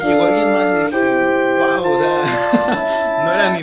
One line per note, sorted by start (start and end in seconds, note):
0.00 0.91 D4
0.00 0.92 A4
0.00 0.92 D5
0.00 0.90 F5
0.90 1.80 E4
0.90 1.82 G4
0.90 2.26 C5
0.90 1.80 G5
1.80 2.69 F4
1.80 2.71 F4
1.80 3.59 A5
2.30 2.74 D5
2.70 3.59 C#4
2.70 3.59 E4
2.70 3.59 E5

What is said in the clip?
llegó alguien más y dije, wow, o sea, no era ni